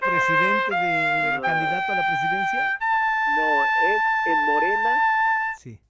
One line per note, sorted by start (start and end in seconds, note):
0.01 0.70 C5
0.70 1.40 F5
1.42 2.80 G5
2.80 5.58 A5